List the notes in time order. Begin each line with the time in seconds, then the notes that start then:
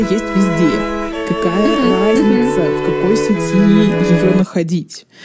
0.00 G#3 E4 B4 E5
1.09 A3 A4 C#5
2.19 D3 F#4 B4
3.32 E3 E4 G#4
3.88 D4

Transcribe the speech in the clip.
есть везде. Какая uh-huh, разница, uh-huh. в какой сети ее находить?